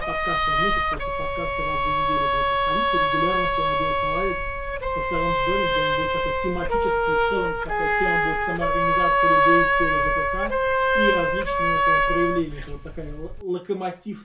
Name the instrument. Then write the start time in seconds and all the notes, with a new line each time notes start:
oboe
0.00 D#5
0.99 C#5
4.81 C5
6.69 A#4
7.68 G#4
8.59 C#5
10.50 C5
11.45 C#5